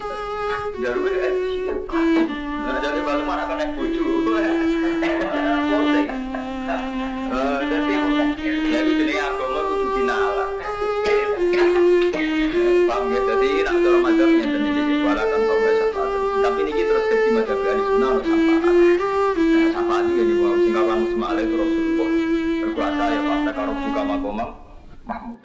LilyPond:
\new Staff \with { instrumentName = "viola" } { \time 4/4 \tempo 4 = 79 gis'4 fis'4. e'8 d'4~ | d'4 e'2 d'4 | c'2 d'4 dis'4 | g'2 gis'4 f'4 |
dis'8 f'8 g'4 f'8 e'8 d'4 | a'4 g'4 a'4 g'4 | e'8 f'8 g'8 e'8 f'2 | e'2 d'4 cis'4 | }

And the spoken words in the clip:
Jaru gue SG kaki. Nah jadi balik mana kan naik bojo. Posing. Eh, jadi, nah itu jenis agama kudu dinalar. Paham ya? Jadi nak cara madhab ngeten iki ya. Wala tanpa wa syafaat. Tapi niki terus dadi madhab ahli sunnah ono syafaat. Nah, syafaat iki nih wong sing karuan musma itu Rasulullah. Berkuasa ya paksa karo buka makomam Mahmud.